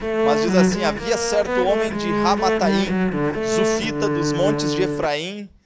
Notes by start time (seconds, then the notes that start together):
0.00 A3
0.47 F#3
0.73 G#3
0.98 A#3
1.46 B3
1.66 A3
1.92 G#3
2.38 A3
2.61 G3
2.88 F#3
3.12 D3
3.34 A3
3.82 D3